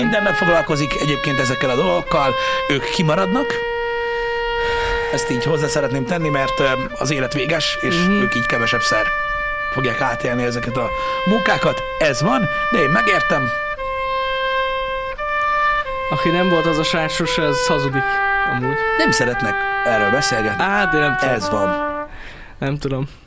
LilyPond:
\new Staff \with { instrumentName = "oboe" } { \time 4/4 \tempo 4 = 87 gis'4 cis''2 c''4 | ais'1~ | ais'4 c''4 d''2~ | d''2.~ d''8 c''8~ |
c''4. d''2~ d''8 | c''2 d''4 c''4~ | c''4 b'4 g'4 a'4 | g'2 fis'4 d'4 | }